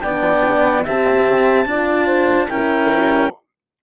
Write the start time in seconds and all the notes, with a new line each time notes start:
0.00 B3 D4 D5 G5
0.83 C4 G4 E5 A5
1.65 D4 F4 D5
2.05 C5
2.48 C#4 E4 A#4 G5